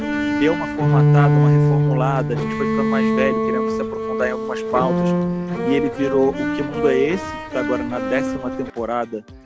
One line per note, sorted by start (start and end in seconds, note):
0.00 0.79 D4
0.80 2.38 D3
2.39 4.76 A3
4.79 5.54 F3
5.54 5.94 A#3
5.94 6.33 C4
6.33 6.71 D4
6.71 7.11 A#3
7.13 7.51 D#4
7.51 7.91 D4
7.91 8.69 C4